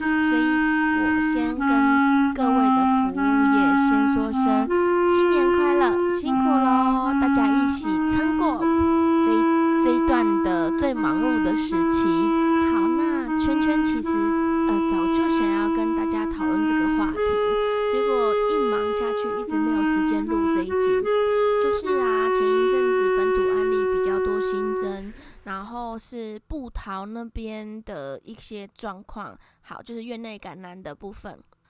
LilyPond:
\new Staff \with { instrumentName = "clarinet" } { \time 4/4 \tempo 4 = 77 dis'2 cis'4 c'4 | cis'4. c'8 f'2 | c'4 cis'4 dis'4 e'4~ | e'2 dis'4 e'4~ |
e'4 dis'4 e'2~ | e'4 dis'4 gis'2~ | gis'4 dis'4 e'8 fis'8 gis'4 | fis'1 | }